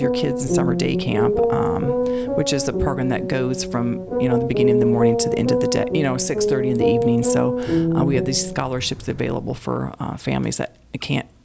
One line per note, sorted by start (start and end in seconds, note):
0.00 0.45 B3
0.49 0.92 F3
0.92 1.12 F#3
1.12 1.34 G#3
1.35 1.80 A#3
1.82 2.26 B3
2.26 2.71 C#4
2.72 4.07 F#3
4.10 4.28 B3
4.28 4.51 A#3
4.53 4.97 G#3
4.97 5.42 A#3
5.45 5.90 B3
5.90 6.33 F#3
6.33 6.78 G#3
6.79 7.22 A#3
7.22 7.67 B3
7.67 8.12 E3
8.12 8.58 F#3